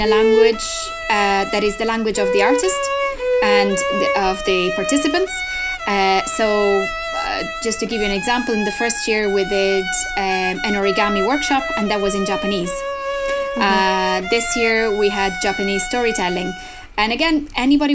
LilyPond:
\new Staff \with { instrumentName = "violin" } { \time 4/4 \tempo 4 = 114 a'4 e''2. | b'4 cis''4 b'4 cis''4 | dis''2 fis''4 e''4~ | e''2. fis''8 gis''8~ |
gis''4. fis''2 gis''8 | fis''8 e''4 fis''8 e''8 dis''4. | cis''2 dis''4 f''4 | fis''1 | }